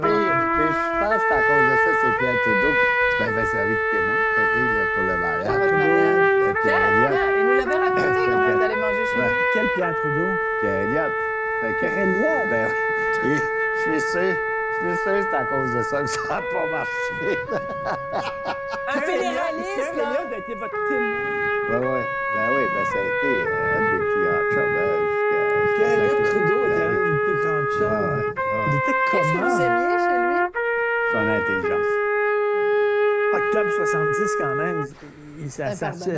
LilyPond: \new Staff \with { instrumentName = "trumpet" } { \time 4/4 \tempo 4 = 55 e'4 a'4 b'4 a'4~ | a'4 g'4 a'8 g'8 fis'4 | b'4 a'2.~ | a'2. b'4 |
cis''2. gis'4 | cis''4 b'8 a'8 gis'2~ | gis'2 c''4 f'4 | ais'4 gis'2. | }